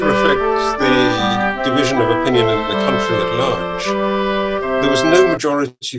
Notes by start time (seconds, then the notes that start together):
0.00 G3 G4 B4 D5
0.38 A3 A4
0.77 B3 D4 G4
1.14 G3 B3
1.53 C4 E5
1.92 B3 E4
2.30 A3 A4 C5
2.71 G3
3.06 F3 D5
3.83 G3 G4 B4
4.61 C3 C5 E5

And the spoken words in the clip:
reflect the division of opinion in the country at large, there was no majority